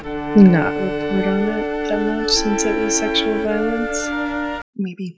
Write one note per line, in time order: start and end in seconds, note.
0.00 1.15 D3
0.00 2.35 D4
0.00 4.07 A4
0.00 2.34 F#5
1.19 2.33 D4
2.33 3.48 C#4
2.33 3.47 E4
2.33 3.48 G5
3.47 4.62 D4
3.47 4.62 F5
4.10 4.62 A#4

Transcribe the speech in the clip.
not report on it that much since it was sexual violence. Maybe.